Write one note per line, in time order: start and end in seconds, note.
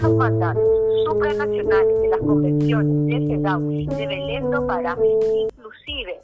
0.00 0.54 A2
0.54 1.08 A3
1.08 1.63 G#3
1.65 2.20 A3
2.21 3.86 D3
3.87 4.41 C#4
4.41 4.96 B3
4.96 5.49 A3